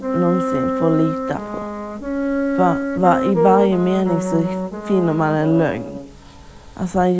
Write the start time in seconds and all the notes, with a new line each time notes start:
0.00 C4
1.35 G#3
1.99 C#4
3.01 C4
3.34 A#3
3.70 G#3
4.04 F#3
4.70 G#3
5.37 C#3